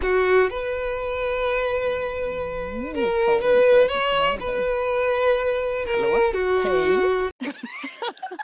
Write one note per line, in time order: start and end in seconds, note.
0.02 0.50 F#4
0.50 2.94 B4
2.94 3.41 A#4
3.41 3.88 B4
3.88 4.37 C#5
4.40 5.85 B4
5.85 6.33 A#4
6.33 7.31 F#4